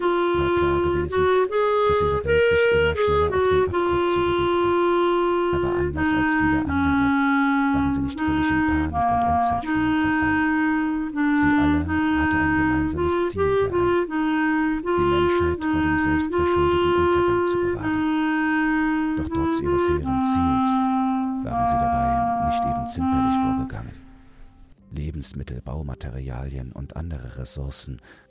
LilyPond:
\new Staff \with { instrumentName = "clarinet" } { \time 4/4 \tempo 4 = 81 f'4. fis'8 gis'4 ais'4 | gis'8 fis'8 f'2. | dis'4 cis'2 dis'4 | ais4 dis'2 d'4 |
dis'4. f'8 g'8 f'8 dis'4 | f'4 dis'4 f'2 | dis'2 e'8 f'8 c'4~ | c'4 ais2 c'4 | }